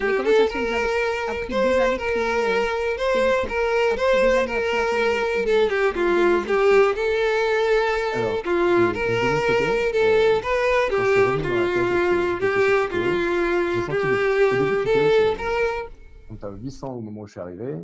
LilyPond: \new Staff \with { instrumentName = "violin" } { \time 4/4 \tempo 4 = 121 g'8 a'8 ais'2 c''4 | ais'2 c''4 ais'4 | c''4 ais'2 a'8 g'8 | f'4 g'4 a'2~ |
a'4 f'4 ais'2 | a'4 b'4 g'4 f'4~ | f'4 g'4 f'2 | g'2 a'4 ais'4 | }